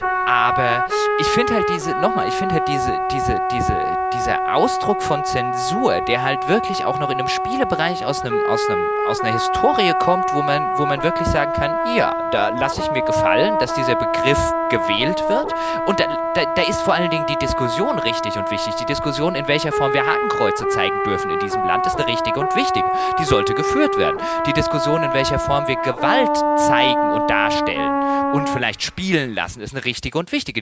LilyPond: \new Staff \with { instrumentName = "trombone" } { \time 4/4 \tempo 4 = 67 fis'4 gis'4 fis'2~ | fis'1~ | fis'4~ fis'16 gis'4 fis'4.~ fis'16~ | fis'16 e'2 dis'4 e'8.~ |
e'8. dis'8 e'2~ e'8.~ | e'2 gis'4 g'4 | fis'8 e'8 fis'4 g'4 e'4~ | e'4 d'2 cis'4 | }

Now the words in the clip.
Aber ich finde halt diese, nochmal, ich finde halt diese, diese, diese, dieser Ausdruck von Zensur, der halt wirklich auch noch in einem Spielebereich aus einem, aus einem, aus einer Historie kommt, wo man, wo man wirklich sagen kann, ja, da lasse ich mir gefallen, dass dieser Begriff gewählt wird. Und da, da, da, ist vor allen Dingen die Diskussion richtig und wichtig. Die Diskussion, in welcher Form wir Hakenkreuze zeigen dürfen in diesem Land, ist eine richtige und wichtige. Die sollte geführt werden. Die Diskussion, in welcher Form wir Gewalt zeigen und darstellen und vielleicht spielen lassen, ist eine richtige und wichtige.